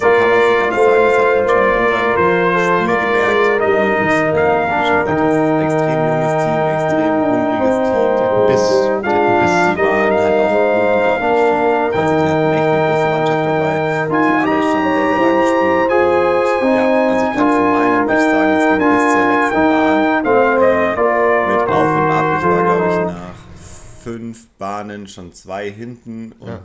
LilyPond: <<
  \new Staff \with { instrumentName = "trumpet" } { \time 4/4 \tempo 4 = 83 d''4 f''4 d''4 c''4 | d''4 dis''4 f''4 g''4~ | g''1~ | g''8 f''4 dis''8 f''2~ |
f''8 g''2. gis''8 | ais''2 gis''2~ | gis''4 g''4 gis''4 g''4 | f''8 dis''8 d''4 c''2 | }
  \new Staff \with { instrumentName = "horn" } { \time 4/4 ais'4 c''4. ais'4 a'8 | ais'1~ | ais'2~ ais'8 c''4.~ | c''8 f'4 ais'4 c''4 ais'8~ |
ais'1 | dis''8 cis''8 c''2. | ais'1 | c''4 ais'2 a'4 | }
  \new Staff \with { instrumentName = "trombone" } { \time 4/4 f'1~ | f'4 dis'4. d'8 dis'4~ | dis'1~ | dis'8 d'4 dis'2 d'8~ |
d'8 dis'2. f'8 | g'2 gis'4 dis'4 | f'4 dis'4 f'4 dis'4 | c'4 f'4 fis'4 f'8 dis'8 | }
  \new Staff \with { instrumentName = "tuba" } { \time 4/4 ais4 a4 ais4 f4 | ais8 gis8 g8 dis8 ais4 dis4~ | dis4. dis'8 d'8 c'8 ais8 gis8 | g8 gis8 f8 g4 gis4 ais8~ |
ais8 dis2. dis'8~ | dis'4 e'4 f'4 c'4 | d'4 dis'4 d'4 dis'4 | a4 ais4 dis4 f4 | }
>>